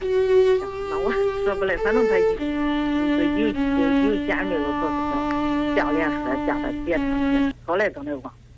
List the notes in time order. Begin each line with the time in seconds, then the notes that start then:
0.01 F#4
0.59 G4
1.77 A4
2.38 D4
3.54 C#4
4.11 D4
6.94 C#4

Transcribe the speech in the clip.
呀，那我说不来，反正他有有有见面了，就是这样，笑脸说叫他姐长姐长，后来都没忘。